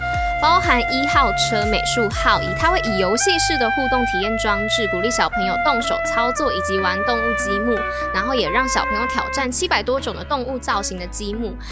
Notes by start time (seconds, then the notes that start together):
0.00 F5
2.15 E5
3.19 G5
4.22 E5
5.32 F5
5.84 E5
6.35 D5
8.45 C5